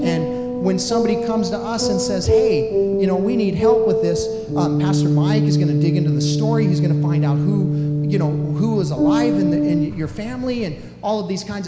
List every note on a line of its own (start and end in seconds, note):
0.00 0.89 B3
0.89 1.78 A#3
1.79 2.23 B3
2.27 2.70 A3
2.70 3.59 G3
3.59 4.48 A3
4.48 8.96 D3
8.96 9.85 D4